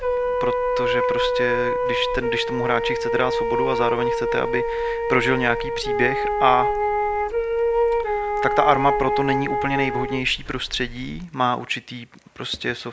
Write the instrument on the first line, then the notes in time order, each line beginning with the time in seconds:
flute
0.00 B4
2.20 A#4
5.83 G#4
7.31 A#4
8.04 G#4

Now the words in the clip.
protože prostě, když, ten, když tomu hráči chcete dát svobodu a zároveň chcete, aby prožil nějaký příběh a tak ta arma proto není úplně nejvhodnější prostředí, má určitý prostě